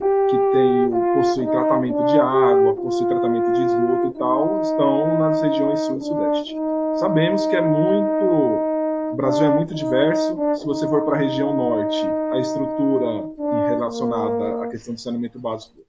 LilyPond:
\new Staff \with { instrumentName = "horn" } { \time 4/4 \tempo 4 = 130 g'2 f'4 dis'4 | d'4 g'4 f'2~ | f'4 dis'2.~ | dis'4 d'4 dis'2~ |
dis'1 | d'4 dis'4. d'8 dis'4~ | dis'1~ | dis'4 d'4 ais2 | }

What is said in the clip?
Que tem o, possui tratamento de água, possui tratamento de esgoto e tal, estão nas regiões sul e sudeste. Sabemos que é muito. O Brasil é muito diverso. Se você for para a região norte, a estrutura relacionada à questão do saneamento básico